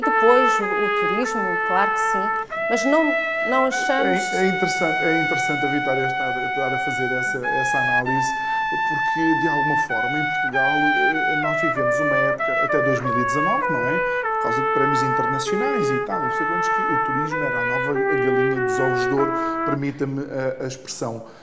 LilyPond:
\new Staff \with { instrumentName = "trumpet" } { \time 4/4 \tempo 4 = 97 a'4 gis'4 a'2 | e''2 fis''2~ | fis''1 | gis''4 a''2. |
fis''4 g''4 fis''8 e''8 d''4 | e''8 d''8 cis''4 b'4 a'4~ | a'4 gis'4 a'2 | b'4 g'4 fis'4 e'4 | }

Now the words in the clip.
depois o, o turismo, claro que sim, mas não, não achamos. É, é, interessante, é interessante a Vitória estar, estar, a fazer essa, essa análise, porque de alguma forma em Portugal eh, nós vivemos uma época, até 2019, não é? Por causa de prémios internacionais e tal, não sei quantos, que o turismo era a nova galinha dos ovos de ouro, permita-me a, a expressão.